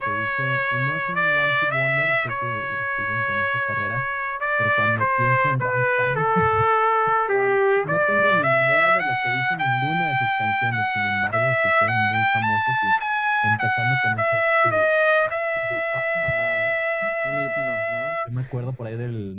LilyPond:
\new Staff \with { instrumentName = "trumpet" } { \time 4/4 \tempo 4 = 105 cis''2 d''4 e''4 | cis''2.~ cis''8. d''16~ | d''8. c''4 b'4 a'4~ a'16~ | a'8. g'4 d''4 e''4 fis''16~ |
fis''8. g''2 fis''4 e''16~ | e''8. fis''8 g''8 a''4 gis''4 fis''16~ | fis''8. e''4 dis''4 e''4~ e''16~ | e''1 | }